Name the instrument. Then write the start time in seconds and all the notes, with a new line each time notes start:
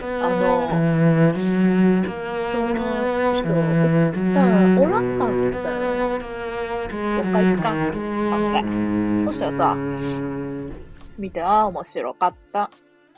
cello
0.00 B3
0.71 E3
1.34 F#3
2.06 A#3
2.77 B3
3.44 E3
4.14 F#3
4.85 B2
5.52 B3
6.20 A#3
6.90 G#3
7.23 F#3
7.58 D#3
7.92 G#3
8.61 G#2
9.32 C#3